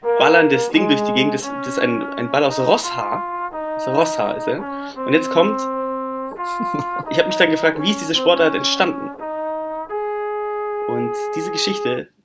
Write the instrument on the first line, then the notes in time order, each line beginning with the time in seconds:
trombone
0.02 A#3
0.74 G#3
1.41 C#4
2.49 D#4
2.83 F4
3.52 D#4
4.59 C#4
4.94 C4
6.36 F4
7.05 D#4
7.77 C#4
8.12 C4
8.30 C#4
9.19 D#4
9.89 G#4